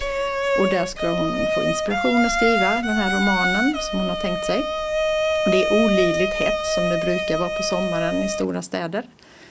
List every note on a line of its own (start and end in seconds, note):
0.00 0.93 C#5
0.96 1.90 D#5
1.90 2.83 F5
2.83 3.73 F#5
3.73 8.42 D#5